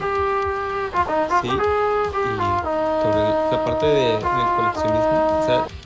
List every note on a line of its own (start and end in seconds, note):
0.00 0.92 G4
0.92 1.06 F4
1.08 1.30 D#4
1.30 1.43 F4
1.48 1.58 G4
1.58 2.11 G#4
2.13 2.38 G4
2.38 2.64 F4
2.64 4.22 D#4
4.23 4.75 F4
4.75 5.67 D#4